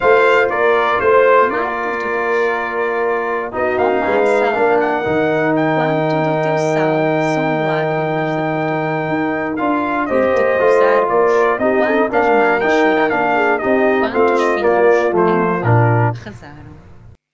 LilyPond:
<<
  \new Staff \with { instrumentName = "trumpet" } { \time 4/4 \tempo 4 = 119 f''4 d''4 c''4 d''4~ | d''2. dis''8 f''8~ | f''4. fis''4. g''4~ | g''1~ |
g''2. f''4 | dis''2 d''4 dis''4 | f''4 g''4 f''4 dis''4 | f''8 dis''8 d''4 c''4 ais'4 | }
  \new Staff \with { instrumentName = "horn" } { \time 4/4 c''4 ais'4 c''4 ais'4~ | ais'2. fis'4 | b'4 ais'2.~ | ais'1~ |
ais'1 | c''2 ais'4 g'8 a'8 | ais'2~ ais'8 gis'8 g'4 | f'1 | }
  \new Staff \with { instrumentName = "trombone" } { \time 4/4 f'1~ | f'2. dis'4~ | dis'4 d'4 dis'2~ | dis'1~ |
dis'2. f'4 | g'4 f'2 dis'4 | d'4 dis'4 d'4 dis'4 | c'4 ais4 a4 d'4 | }
  \new Staff \with { instrumentName = "tuba" } { \time 4/4 a4 ais4 a4 ais4~ | ais2. b8 ais8 | gis4 ais4 dis2~ | dis1~ |
dis2 dis'4 d'4 | c'8 ais8 a4 ais4 c'4 | ais4 dis'4 ais4 c'4 | a4 ais4 f4 ais,4 | }
>>